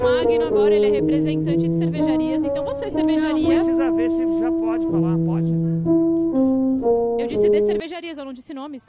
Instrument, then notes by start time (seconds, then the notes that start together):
tuba
0.00 B3
0.23 A#3
0.50 G#3
0.98 D#3
1.45 E3
1.97 D#4
2.42 C#4
2.94 D#4
3.43 E4
4.89 E3
5.85 E4
6.32 C4
6.82 A#3
7.32 G#3